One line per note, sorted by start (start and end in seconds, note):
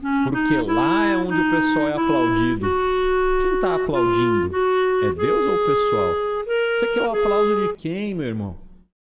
0.00 0.30 C#4
0.30 0.63 D#4
0.65 1.26 E4
1.26 1.91 D#4
1.94 2.58 E4
2.60 3.89 F#4
3.91 4.49 F4
4.49 5.14 F#4
5.16 6.45 G#4
6.45 7.10 A#4
7.10 7.75 G#4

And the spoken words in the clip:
porque lá é onde o pessoal é aplaudido. Quem está aplaudindo? É Deus ou o pessoal? Você quer o aplauso de quem, meu irmão?